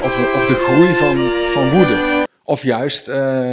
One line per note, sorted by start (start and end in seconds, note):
0.00 0.57 E4
0.00 0.57 G4
0.00 1.15 C5
0.00 0.59 G5
0.57 1.70 F4
0.57 1.14 F4
0.57 1.15 A5
1.15 1.72 A#3
1.15 2.26 D5
1.15 1.72 A#5
1.73 2.26 B3
1.73 2.26 D4
1.73 2.26 G5